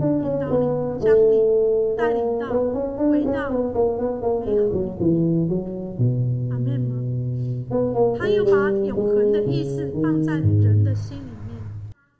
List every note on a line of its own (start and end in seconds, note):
0.00 0.23 D4
0.23 0.47 C#4
0.50 0.99 B3
1.00 1.97 A3
1.97 2.46 A#3
2.50 2.73 B3
2.73 2.98 C#4
2.98 3.22 D4
3.25 3.49 C#4
3.49 3.74 B3
3.74 3.98 A#3
3.98 4.21 B3
4.21 4.45 A#3
4.45 4.70 G#3
4.72 4.97 F#3
4.99 5.49 E3
5.49 5.98 F#3
5.98 7.70 B2
7.70 7.94 B3
7.94 8.19 A#3
8.22 8.43 G#3
8.43 8.93 G3
8.95 9.45 G#3
9.45 9.93 C#3
9.93 10.42 D#3
10.42 10.91 G#2